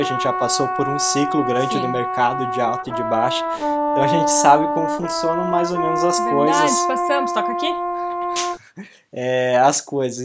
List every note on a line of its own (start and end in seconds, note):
0.00 2.86 F#4
2.89 3.59 E4
3.59 5.02 D4
5.03 5.74 E4
5.74 8.57 F4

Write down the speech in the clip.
A gente já passou por um ciclo grande Sim. no mercado de alta e de baixa. Então a gente sabe como funcionam mais ou menos as Verdade, coisas. Verdade, passamos. Toca aqui. É, as coisas.